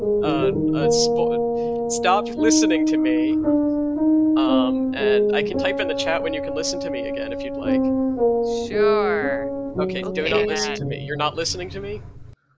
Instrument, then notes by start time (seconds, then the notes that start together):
tuba
0.00 G#3
0.23 D#3
0.39 G3
0.54 D#3
0.79 A#3
2.37 D#4
3.43 D4
3.96 D#4
4.47 C4
4.98 G#3
5.53 C#4
7.65 C4
8.17 A#3
8.71 G#3
9.22 C#4
9.75 F#3
10.28 G#3
10.79 C#3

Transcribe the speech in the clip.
uh, uh spo- stop listening to me. Um, and I can type in the chat when you can listen to me again if you'd like. Sure. Okay, do Okay. not listen to me. You're not listening to me?